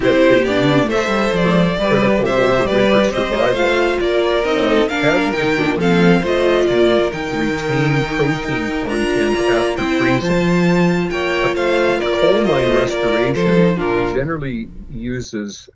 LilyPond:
<<
  \new Staff \with { instrumentName = "violin" } { \time 4/4 \tempo 4 = 135 c''4 d''4 e''4 d''4~ | d''4 e''4 d''4 dis''4 | f''4 d''4 dis''4 f''4 | g''4 f''4 dis''4 d''4 |
g''1 | ais''2 g''4 a''4~ | a''4 g''4 f''4 d''4 | dis''4 d''4 c''4 ais'4 | }
  \new Staff \with { instrumentName = "violin" } { \time 4/4 g'2 c''2 | b'4 c''4 b'4 c''4~ | c''4 ais'4. a'8 ais'4~ | ais'4 a'4 c''4 ais'4~ |
ais'1~ | ais'4 d''4 c''2~ | c''4 cis''4 c''4 ais'4 | c''4 ais'4 a'4 f'4 | }
  \new Staff \with { instrumentName = "viola" } { \time 4/4 e'4 d'4 a'2 | g'1 | f'2 dis'4 d'4 | dis'8 d'8 c'4 f'2 |
dis'1 | f'2 e'4 f'4~ | f'1~ | f'2~ f'8 dis'8 d'4 | }
  \new Staff \with { instrumentName = "cello" } { \time 4/4 c'4 b4 a8 g8 f4 | g4 c4 g4 c'8 ais8 | a4 ais4 c'4 ais4 | dis4 f4 a4 ais4 |
dis2. dis'4 | d'4 ais4 c'4 f4~ | f4 ais4 a4 ais4~ | ais8 a8 ais4 f4 ais,4 | }
>>